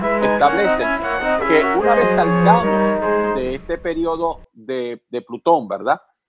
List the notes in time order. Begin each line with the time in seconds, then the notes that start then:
0.00 G#3 E4 B4 E5
0.20 D#4 G#5
0.41 A#3 C#4 C#5 F#5
0.60 C4 D#4 D#5
0.79 C#4 E4 E5 G#5
1.01 A#3 C#5 F#5
1.20 C4 D#4 D#5
1.39 C#4 E4 G#4 E5
1.62 F#4 A#4
1.80 G#3 G#4 C5 D#5
2.02 F#3
2.20 F3 C#5
2.41 B4
2.61 G3 D#4 A#4
3.01 G#3 G#4 C5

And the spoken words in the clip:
establecen que una vez salgamos de este periodo de, de Plutón, ¿verdad?